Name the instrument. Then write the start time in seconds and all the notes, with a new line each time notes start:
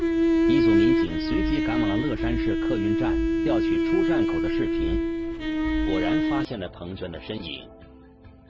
viola
0.00 E4
1.08 D#4
2.18 E4
5.39 D#4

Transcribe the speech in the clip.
一组民警随即赶往了乐山市客运站，调取出站口的视频，果然发现了彭娟的身影。